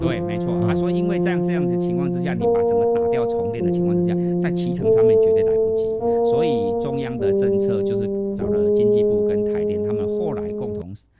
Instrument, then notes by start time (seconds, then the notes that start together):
tuba
0.00 F3
2.40 A#3
3.58 F3
4.82 A3
6.00 A#3
7.18 G3
8.42 G#3